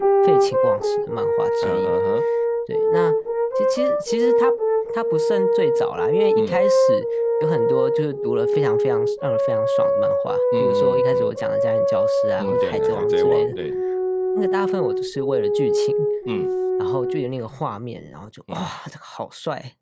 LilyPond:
\new Staff \with { instrumentName = "horn" } { \time 4/4 \tempo 4 = 111 g'4 c''8 gis'8 ais'2~ | ais'4 a'4 ais'8 c''8 d''8 ais'8~ | ais'8 a'8 ais'2 a'4 | c''4 ais'2 gis'4~ |
gis'4 cis''2 b'4~ | b'4 cis''2 b'8 a'8 | gis'4 fis'2. | gis'2 fis'2 | }